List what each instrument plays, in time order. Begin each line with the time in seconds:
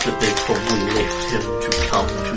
0.00 bassoon E4, clarinet G4, oboe C5, flute G5
0.48 clarinet F4, bassoon F4, flute A5
0.94 bassoon F3
1.41 bassoon A#3, oboe A#4, flute D5
1.88 bassoon A3, clarinet G4, flute D#5
2.13 bassoon G3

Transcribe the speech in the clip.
that they've probably left him to come to